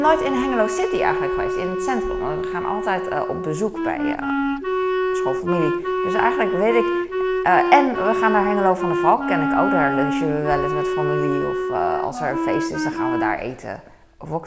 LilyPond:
\new Staff \with { instrumentName = "clarinet" } { \time 4/4 \tempo 4 = 144 fis'1~ | fis'1~ | fis'4 e'8 d'8 cis'4 fis'4~ | fis'4 f'4 fis'2 |
f'4 fis'4 f'4 fis'4~ | fis'4 f'4 cis'2~ | cis'4 fis'2.~ | fis'4 b8 e'4 dis'8 e'4 | }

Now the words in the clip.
nooit in Hengelo City eigenlijk geweest. In het centrum. Want we gaan altijd uh, op bezoek bij uh, schoonfamilie. Dus eigenlijk weet ik... en we gaan naar Hengelo van de Valk. Ken ik ook. Daar lunchen we wel eens met familie. Of als er een feest is, dan gaan we daar eten. Of walk